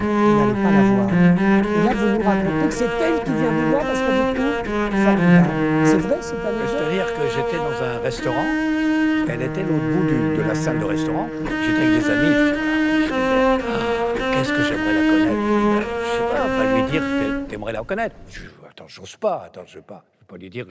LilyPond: \new Staff \with { instrumentName = "cello" } { \time 4/4 \tempo 4 = 110 gis4 g4 f8 g8 gis8 ais8 | g8 dis8 ais4 dis4 c'4 | ais8 gis8 g8 f8 dis4 ais4~ | ais2. dis'4~ |
dis'4 dis2.~ | dis4 dis'4 d'4 dis'4 | c'4 ais4 c'8 d'8 dis'4 | gis4 ais4 c'4 cis'4 | }